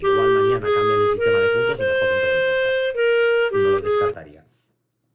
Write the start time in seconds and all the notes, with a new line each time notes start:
0.02 G4
0.61 G#4
1.17 A#4
1.78 C5
2.94 A#4
3.51 G4
3.82 G#4